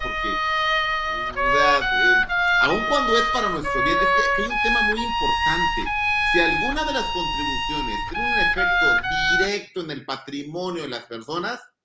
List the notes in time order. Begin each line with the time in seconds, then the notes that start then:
0.00 D#5
1.35 C#5
1.80 F#5
2.28 F5
2.68 D#5
3.63 C#5
4.49 G#5
4.96 A#5
5.85 G#5
6.76 A#5
8.13 G#5
8.57 F5
9.02 F#5